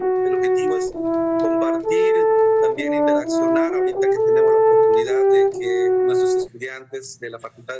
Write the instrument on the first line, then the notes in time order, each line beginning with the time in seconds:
horn
0.00 F#4
0.94 E4
1.83 A4
2.77 D4
3.23 E4
3.69 F#4
3.95 G4
4.15 A4
5.06 G4
5.53 F#4